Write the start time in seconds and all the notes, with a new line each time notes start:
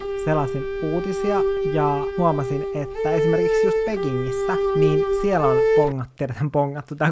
0.00 G4
2.94 A4
3.95 G4
5.39 A4